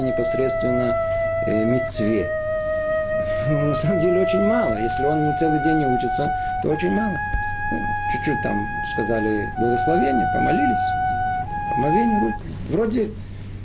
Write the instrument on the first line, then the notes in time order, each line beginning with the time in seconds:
flute
0.00 E5
1.94 D#5
3.83 E5
4.74 F#5
6.70 G#5
9.54 F#5
11.45 G#5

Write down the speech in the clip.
непосредственно э, мицве? на самом деле очень мало. Если он целый день не учится, то очень мало. Ну, чуть-чуть там сказали благословение, помолились, помовение рук. Вроде